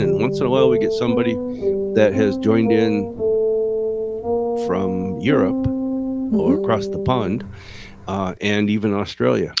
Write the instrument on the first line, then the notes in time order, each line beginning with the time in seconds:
tuba
0.00 G3
0.54 A3
1.05 B3
1.60 G3
2.12 C4
2.63 A#3
3.17 A3
4.22 A#3
5.26 C4
6.32 G3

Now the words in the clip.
And once in a while, we get somebody that has joined in from Europe or Mhm. across the pond uh, and even Australia.